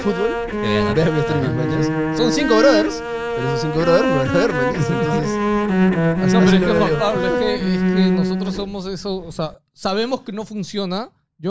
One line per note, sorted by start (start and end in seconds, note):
0.00 0.47 A#3
0.51 0.96 G#3
0.96 1.43 A#3
1.45 2.39 D#3
2.39 2.85 D#4
2.85 3.80 A#3
3.81 4.26 C4
4.26 4.49 C#4
4.50 4.74 B3
4.76 5.22 A#3
5.22 5.69 G#3
5.69 5.92 F#3
5.94 6.15 E3
6.15 6.63 F#3
6.64 6.87 G#3
6.88 7.11 A#3
7.11 7.58 B3
7.59 8.54 F#3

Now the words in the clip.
fútbol Te vean vean mi streaming, Ajá. mañas. Son cinco brothers, pero esos cinco brothers me van a ver, mañas. Entonces. Así- No, pero es que Juan. Pablo, es que, es que nosotros somos eso, o sea, sabemos que no funciona, Yo